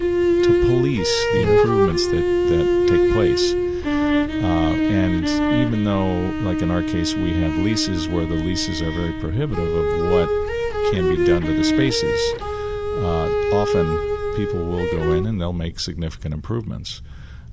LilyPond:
\new Staff \with { instrumentName = "viola" } { \time 4/4 \tempo 4 = 126 f'2 ais'4 gis'8 g'8 | f'1 | d'4 dis'2 d'4 | dis'1~ |
dis'1 | gis'2 ais'8 gis'8 fis'8 f'8 | dis'4 ais'4 gis'2~ | gis'2. ais'8 fis'8 | }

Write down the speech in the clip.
to police the Yeah. improvements that that take place. Uh, and even though, like in our case, we have leases where the leases are very prohibitive of what can be done to the spaces, uh, often people will go in and they'll make significant improvements.